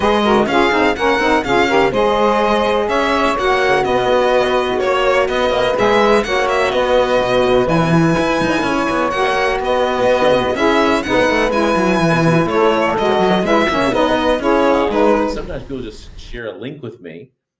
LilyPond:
<<
  \new Staff \with { instrumentName = "violin" } { \time 4/4 \tempo 4 = 125 dis''4 f''4 fis''4 f''4 | dis''2 e''4 fis''4 | dis''2 cis''4 dis''4 | e''4 fis''8 e''8 dis''2 |
gis''2. fis''4 | dis''2 e''4 fis''4 | gis''2 cis''4 dis''4 | e''4 dis''4 cis''4 b'4 | }
  \new Staff \with { instrumentName = "saxophone" } { \time 4/4 b'8 ais'8 gis'4 ais'4 gis'8 ais'8 | c''2 cis''2 | b'2 cis''4 b'4~ | b'4 cis''4 b'2~ |
b'2 cis''2 | b'2 gis'4 b'4~ | b'2 a'2 | b'8 cis''8 b'4 gis'2 | }
  \new Staff \with { instrumentName = "saxophone" } { \time 4/4 gis'8 fis'8 f'8 dis'8 cis'8 dis'8 f'8 g'8 | gis'2. fis'4~ | fis'1 | gis'4 fis'2. |
e'2. fis'4~ | fis'2 e'4 dis'4 | e'2. fis'4 | e'8 cis'8 dis'4 e'4 dis'4 | }
  \new Staff \with { instrumentName = "cello" } { \time 4/4 gis4 cis'8 c'8 ais8 c'8 cis'4 | gis2 cis'4 ais4 | b2 ais4 b8 ais8 | gis4 ais4 b4 b,4 |
e4 e'8 dis'8 cis'8 b8 ais4 | b2 cis'4 b8 a8 | gis8 fis8 e4 a4 gis8 fis8 | gis8 ais8 b4 cis'4 gis4 | }
>>